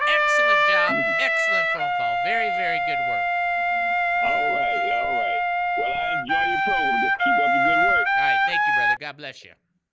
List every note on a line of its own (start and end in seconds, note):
0.00 0.87 D5
0.87 1.76 E5
1.78 6.26 F5
6.28 7.18 G5
7.19 8.05 F5
8.05 8.50 G5
8.50 8.95 G#5